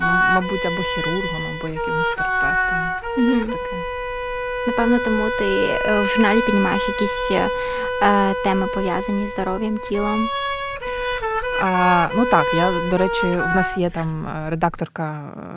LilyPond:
\new Staff \with { instrumentName = "oboe" } { \time 4/4 \tempo 4 = 139 fis'4 b'2. | ais'4 fis'2 ais'4 | b'1~ | b'1~ |
b'1~ | b'2. cis''4~ | cis''4 b'4 a'8 b'8 cis''4 | b'2 ais'4 fis'4 | }